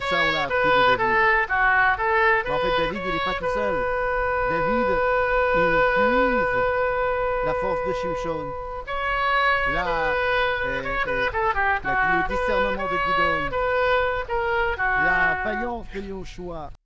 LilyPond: \new Staff \with { instrumentName = "oboe" } { \time 4/4 \tempo 4 = 122 cis''4 b'4 a'4 fis'4 | a'4 b'4 cis''4 b'4~ | b'1~ | b'1~ |
b'2 cis''2 | b'2 cis''8 b'8 a'8 g'8 | fis'4 b'4 cis''4. b'8~ | b'4 ais'4 fis'2 | }